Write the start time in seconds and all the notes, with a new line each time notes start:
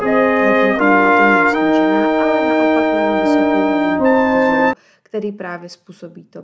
0.00 C4 G#4 C5 D#5
0.76 D4 F4 A#4 F5
1.51 D#4 G5
3.22 D4
3.98 C4 C5 A5